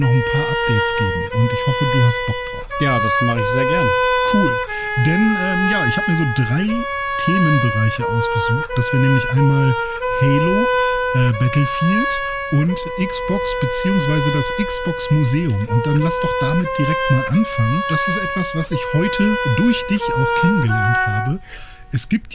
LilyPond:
\new Staff \with { instrumentName = "oboe" } { \time 4/4 \tempo 4 = 90 ais'2 b'2 | cis''4 b'2 gis'4~ | gis'2 cis''2 | ais'4 b'4 ais'4 b'4~ |
b'4 cis''2 b'4~ | b'2.~ b'8 ais'8 | b'4 c''4 cis''2 | b'2 ais'4 fis'4 | }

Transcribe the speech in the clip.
noch ein paar Updates geben und ich hoffe, du hast Bock drauf. Ja, das mache ich sehr gern. Cool. Denn ähm, ja, ich habe mir so drei Themenbereiche ausgesucht. Das wäre nämlich einmal Halo, äh, Battlefield und Xbox beziehungsweise das Xbox Museum. Und dann lass doch damit direkt mal anfangen. Das ist etwas, was ich heute durch dich auch kennengelernt habe. Es gibt